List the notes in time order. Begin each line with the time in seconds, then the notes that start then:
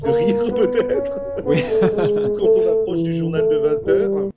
0.02 A#3
0.51 B3
0.93 C#4
1.45 B3
1.68 A3
1.91 G#3
2.42 A3
2.88 E3
3.35 A3
3.85 G3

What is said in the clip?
de rire peut-être. Oui. Surtout quand on approche du journal de 20 heures.